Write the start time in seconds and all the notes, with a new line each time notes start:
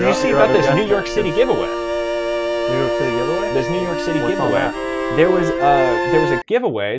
0.00 C4 D#4 C5 A5
0.85 A#3 F4 D5 A#5
3.88 D4
4.71 E4 G4 C5
5.57 F4 A5